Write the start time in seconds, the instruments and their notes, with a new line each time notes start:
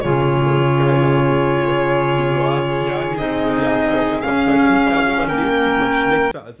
0.00 double bass C#3, clarinet F4, flute G#4, violin C#5
3.18 double bass C4, clarinet D#4, violin D#5
4.21 clarinet C#4, double bass C#4, violin F5
5.27 double bass A#3, flute A#4, violin G5